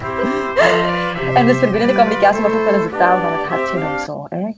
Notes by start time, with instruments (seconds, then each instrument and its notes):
0.00 double bass C4, trombone E4, viola G4, trumpet C5
0.57 double bass F3, trombone F4, viola A4
0.87 viola B4, trumpet D5
1.15 double bass C3, trombone G4, viola C5, trumpet E5
1.73 double bass G3, viola B4, trumpet D5
2.05 trombone F4
2.31 double bass A3, trombone E4, viola A4, trumpet C5
2.90 double bass B3, trombone D4, viola G4, trumpet D5
3.48 trombone C4, double bass C4, trumpet E5
3.77 trombone D4, trumpet F5